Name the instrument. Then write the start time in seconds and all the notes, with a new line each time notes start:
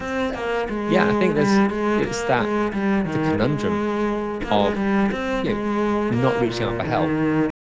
cello
0.00 C4
0.34 A#3
0.69 G#3
1.36 G3
1.70 G#3
2.04 A#3
2.38 G#3
2.73 G3
3.05 D#3
3.38 G#3
4.43 A#3
4.60 G#3
4.76 G3
5.11 C4
5.47 G#3
6.13 A#3
6.48 A#2
6.85 D#3